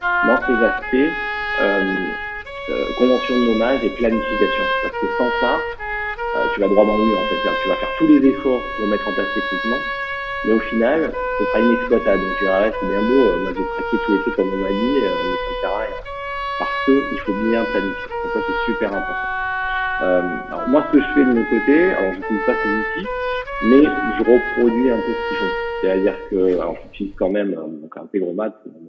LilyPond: \new Staff \with { instrumentName = "oboe" } { \time 4/4 \tempo 4 = 73 f'8 fis'8 gis'2 cis''4~ | cis''4 c''4 ais'4 gis'8 ais'8 | c''2 cis''2~ | cis''4. b'4 cis''4 b'8~ |
b'8 ais'4 b'2 cis''8~ | cis''4 b'4 ais'4 fis'4~ | fis'4 e'8 fis'8 gis'4 a'4 | b'8 cis''8 fis'8 gis'8 ais'2 | }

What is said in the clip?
dans ces aspects euh, euh, convention de nommage et planification parce que sans ça euh, tu vas droit dans le mur en fait. Tu vas faire tous les efforts pour mettre en place techniquement, mais au final, ce sera inexploitable. Donc tu diras, c'est bien beau, euh, moi j'ai traqué tous les trucs comme on m'a dit, euh, mais ça ne sert à rien. Parce que il faut bien planifier. Donc ça, c'est super important. Euh, alors moi, ce que je fais de mon côté, alors j'utilise pas ces outils, mais je reproduis un peu ce qu'ils font. C'est-à-dire que, alors j'utilise quand même donc un Pegromat